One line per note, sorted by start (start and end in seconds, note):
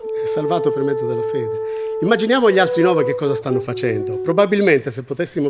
0.00 2.43 A4
2.46 3.23 B4
3.23 3.43 A4
3.46 3.66 G4
3.68 4.49 F#4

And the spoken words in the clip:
è salvato per mezzo della fede. Immaginiamo gli altri nove che cosa stanno facendo. Probabilmente se potessimo